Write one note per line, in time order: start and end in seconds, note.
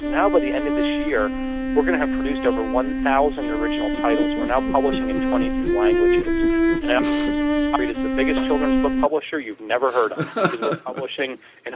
0.00 1.13 D4
1.14 3.39 C4
3.39 4.52 D4
4.54 5.66 C4
5.66 6.23 F4
6.25 6.81 E4
6.81 7.93 D4
7.93 9.06 C4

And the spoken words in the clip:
Now, by the end of this year, we're going to have produced over 1,000 original titles. We're now publishing in 22 languages. And I is the biggest children's book publisher you've never heard of we're publishing in